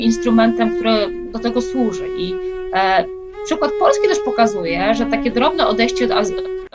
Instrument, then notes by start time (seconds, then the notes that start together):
viola
0.01 F4
1.36 F#4
3.33 G#4
4.66 C#4
5.31 F#4